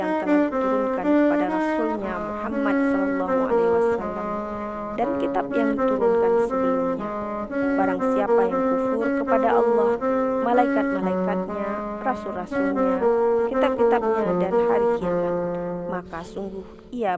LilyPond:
\new Staff \with { instrumentName = "bassoon" } { \time 4/4 \tempo 4 = 120 dis'8 d'8 c'4 d'4 dis'4 | gis4 cis'4. c'8 ais4 | gis2 cis4 cis'8 c'8 | ais4 c'4 gis4 cis'4 |
c'8 ais8 c'4 cis'8 c'8 ais4 | c'4 cis'4 fis4 gis4~ | gis4 cis'8 c'8 ais4 c'8 ais8 | a8 f8 ais4 f2 | }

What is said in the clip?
yang telah diturunkan kepada Rasulnya Muhammad Sallallahu Alaihi Wasallam dan kitab yang diturunkan sebelumnya. Barang siapa yang kufur kepada Allah, malaikat-malaikatnya, rasul-rasulnya, kitab-kitabnya, dan hari kiamat, maka sungguh ia